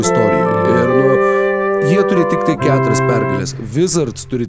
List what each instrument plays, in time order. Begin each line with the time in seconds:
0.00 tuba F3, trombone A4, horn C5, trumpet E5
0.44 trumpet D5
0.85 tuba G3, trombone G4
1.72 horn B4
2.14 trombone F4
2.57 tuba C3, trombone E4, horn G4, trumpet C5